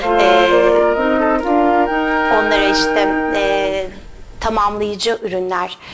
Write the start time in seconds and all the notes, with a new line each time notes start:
0.00 A3 F4 C5 F5
0.49 A#3 D5
0.73 A#4
0.94 C4 D#4 D#5
1.19 A4
1.38 F4 A#4 F5
1.45 D4
1.86 D#4 G5
2.79 D#3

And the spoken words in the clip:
E, onlara işte e, tamamlayıcı ürünler